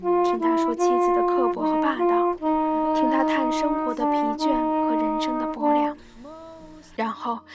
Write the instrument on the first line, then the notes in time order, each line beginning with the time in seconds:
saxophone
0.00 F4
0.37 E4
0.74 F4
1.56 D#4
1.95 F4
2.37 D#4
3.96 D4
4.36 D#4
5.57 D4